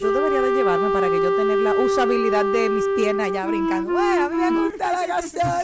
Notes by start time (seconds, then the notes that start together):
0.00 G4
3.42 E4
3.85 F4
4.29 E4